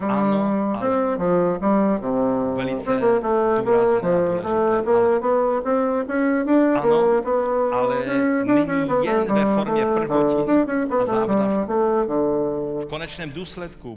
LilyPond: \new Staff \with { instrumentName = "bassoon" } { \time 4/4 \tempo 4 = 149 g2 c'4 f4 | g4 c2 c'8 ais8 | a4 ais4 f4 a4 | ais4 b4 c'4 cis'4 |
d'4 ais4 b2 | cis'4 d'8 cis'8 b8 a8 g4 | a4 d4 d'8 cis'8 b8 a8 | g4 a4 d2 | }